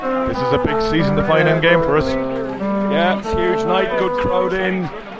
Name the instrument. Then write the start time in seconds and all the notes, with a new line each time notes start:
bassoon
0.01 C4
0.33 B3
0.65 A3
0.97 G3
1.29 F3
1.62 E3
1.94 C3
2.57 G3
3.22 A3
3.87 B3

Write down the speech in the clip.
This is a big season defining game for us. Yeah, it's huge night, good crowd in.